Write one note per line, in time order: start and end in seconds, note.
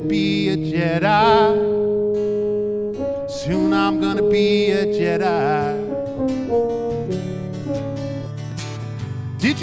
0.00 1.18 D#3
1.19 2.95 G#3
2.98 3.52 C#4
3.52 4.11 D#4
4.12 5.88 G#3
5.88 6.17 C#4
6.17 6.47 C4
6.48 7.06 A#3
7.06 7.65 F#3
7.65 8.24 C#4